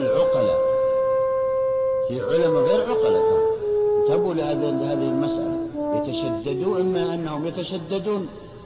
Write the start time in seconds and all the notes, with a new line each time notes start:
0.00 C5
2.18 B4
2.86 A4
3.57 G#4
4.30 E4
5.72 D4
6.07 E4
6.45 F#4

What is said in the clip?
العقلاء. في علماء غير عقلاء انتبهوا لهذه لهذه المسألة. يتشددون إما أنهم يتشددون